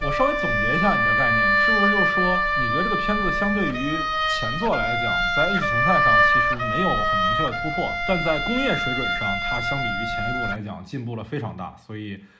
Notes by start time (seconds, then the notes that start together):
0.00 D5
3.73 D#5
4.72 F5
5.61 D5
6.58 D#5
7.51 F5